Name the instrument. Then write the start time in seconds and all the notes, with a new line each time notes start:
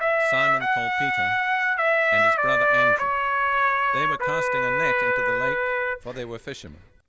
trumpet
0.00 E5
0.60 F#5
1.77 E5
2.37 D5
2.98 C#5
4.20 B4